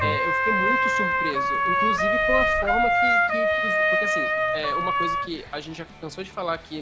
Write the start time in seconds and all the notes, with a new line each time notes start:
0.00 C5
1.34 C#5
1.97 D#5
2.66 F5
3.29 D#5
4.63 C#5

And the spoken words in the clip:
É, eu fiquei muito surpreso, inclusive com a forma que. que, que porque, assim, é uma coisa que a gente já cansou de falar aqui